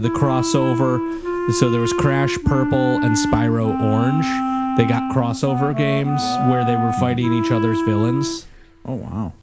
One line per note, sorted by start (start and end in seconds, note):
0.00 1.20 E4
1.21 2.41 F4
2.41 3.59 D4
3.59 5.39 C4
5.43 5.71 B3
5.71 6.01 A3
6.02 7.19 B3
7.19 8.39 E4